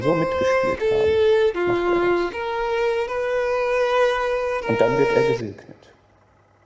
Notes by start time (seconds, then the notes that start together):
0.00 C5
0.79 A4
1.54 F4
2.32 A#4
3.07 B4
4.61 A#4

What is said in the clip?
so mitgespielt haben, macht er das. Und dann wird er gesegnet.